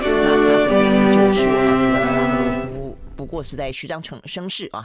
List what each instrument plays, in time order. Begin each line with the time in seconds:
0.00 viola A3, cello D4, violin F#4 D5
0.67 cello G3, viola B3, violin G4
1.35 cello C3, viola C4, violin E5
2.01 viola B3